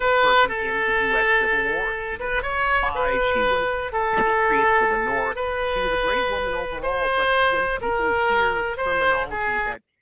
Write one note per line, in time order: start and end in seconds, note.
0.00 0.48 B4
0.48 2.19 A4
2.19 2.42 B4
2.42 2.91 C#5
2.94 3.92 B4
3.92 5.35 A4
5.35 6.82 B4
6.82 7.79 C5
7.81 8.77 A#4
8.77 9.25 C5
9.30 9.76 G#4